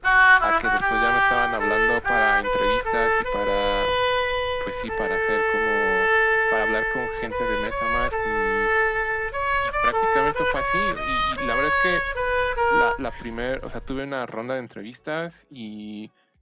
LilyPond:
\new Staff \with { instrumentName = "oboe" } { \time 4/4 \tempo 4 = 148 fis'4 e'8 fis'8 g'2 | a'4 g'4 b'4 a'4 | b'1 | a'1~ |
a'2 b'4 cis''4 | a'2. cis''4 | d''8 a'4 b'8 cis''4 dis''4 | cis''2 b'4 ais'4 | }